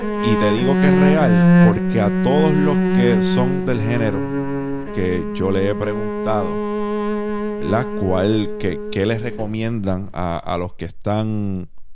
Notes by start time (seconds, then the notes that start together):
0.00 G#3
0.60 F#3
1.19 F3
1.73 F#3
3.72 C#3
4.85 G#3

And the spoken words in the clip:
Y te digo que es real porque a todos los que son del género que yo le he preguntado, ¿verdad? ¿Cuál, qué, qué les recomiendan a, a los que están,